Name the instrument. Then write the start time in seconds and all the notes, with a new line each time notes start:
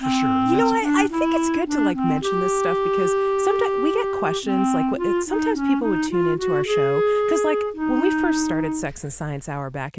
clarinet
0.00 C4
0.81 D4
1.09 E4
1.66 D4
1.93 C4
2.21 G4
4.43 C4
4.96 F4
5.27 D#4
5.54 C#4
5.80 D#4
6.10 F4
6.37 F#4
6.65 G#4
7.74 D#4